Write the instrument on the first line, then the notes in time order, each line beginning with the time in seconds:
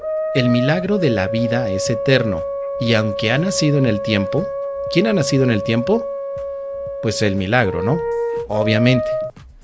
horn
0.00 D#5
0.88 C#5
7.62 A#4
8.51 D#5